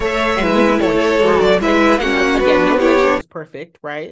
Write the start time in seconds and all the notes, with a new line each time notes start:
0.00 A3 A4 C#5 E5
0.39 G#3 E4 B4
0.80 A3 A4 C#5
1.18 G#3 F#4
1.40 F#3 D5
1.59 G#3 E4 B4 E5
1.99 A#3 C#4 F#4 F#5
2.39 B3 D4 B4
2.77 E4 G4 C#5
3.02 D4